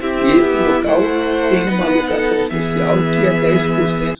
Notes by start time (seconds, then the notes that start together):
0.00 C4 E4 G4 E5
0.40 B3
0.84 A3 C5 F#5
1.66 B3 D#4 B4
2.07 A4
2.49 E3 B3 G#4 E5